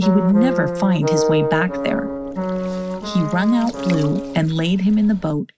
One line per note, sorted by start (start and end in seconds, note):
0.00 0.32 F#3
0.32 1.00 F3
1.01 1.66 D#3
1.66 2.34 C#3
2.35 3.00 F#3
3.00 3.68 G#3
3.72 4.39 C#3